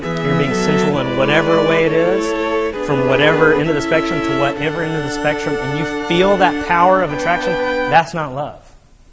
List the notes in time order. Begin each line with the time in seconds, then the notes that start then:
0.00 E3 B3 G#4 E5
0.47 F#3 A4
0.91 G#3 E4 B4 D5
1.83 A3 A4 C#5
2.72 B3 D4 G#4 B4
3.64 C#4 E4 A4 E5
4.55 D4 F#5
7.05 B3 B4 G5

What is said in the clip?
you're being sensual in whatever way it is, from whatever end of the spectrum to whatever end of the spectrum, and you feel that power of attraction, that's not love.